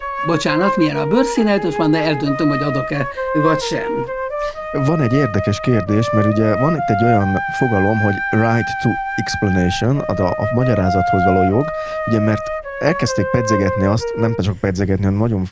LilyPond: \new Staff \with { instrumentName = "flute" } { \time 4/4 \tempo 4 = 133 cis''4 c''4 ais'4 gis'4~ | gis'4 dis''4. cis''8 c''4 | ais'4 c''8 d''8 dis''2~ | dis''4 d''4 dis''4 f''4 |
g''1~ | g''2 dis''2 | f''4. dis''2~ dis''8 | cis''4 c''2 ais'4 | }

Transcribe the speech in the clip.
bocsánat, milyen a bőrszínet, most már eldöntöm, hogy adok-e, vagy sem. Van egy érdekes kérdés, mert ugye van itt egy olyan fogalom, hogy right to explanation, a, a magyarázathoz való jog, ugye mert elkezdték pedzegetni azt, nem csak pedzegetni, hanem nagyon